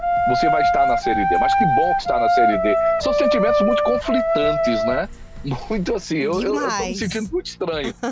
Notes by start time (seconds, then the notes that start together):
0.00 F5
1.01 G5
2.05 F5
2.51 E5
3.02 D5
4.04 E5